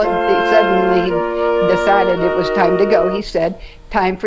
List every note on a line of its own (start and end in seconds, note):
0.00 1.07 A3
0.00 2.13 F4
0.00 1.08 C5
0.00 1.09 F5
1.08 2.15 A#3
1.08 3.23 A#4
1.08 2.15 D5
2.13 3.23 D#3
2.13 3.20 F#4
2.13 3.22 D#5